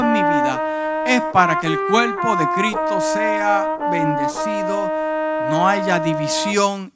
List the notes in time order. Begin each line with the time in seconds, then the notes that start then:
0.00 D4
0.53 D#4
1.36 F4
1.65 G4
2.17 F4
2.74 D#4
3.79 D4
4.36 D#4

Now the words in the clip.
en mi vida es para que el cuerpo de Cristo sea bendecido, no haya división,